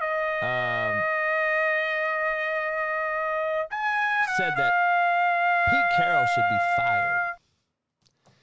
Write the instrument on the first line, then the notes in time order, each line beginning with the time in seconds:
trumpet
0.00 D#5
3.70 G#5
4.27 F#5
4.55 F5